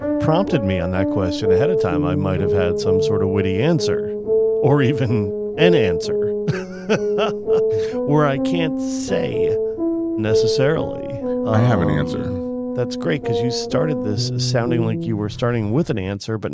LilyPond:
\new Staff \with { instrumentName = "tuba" } { \time 4/4 \tempo 4 = 127 d'4 cis'4 d'4 a4 | d4 gis4 a2 | gis4 a4.~ a16 gis4 a16~ | a8. gis4 fis4 gis4 a16~ |
a8. b4 c'4. b8 a16~ | a8. e'4 a4 cis'4 b16~ | b1 | ais4 b4 b,4 e4 | }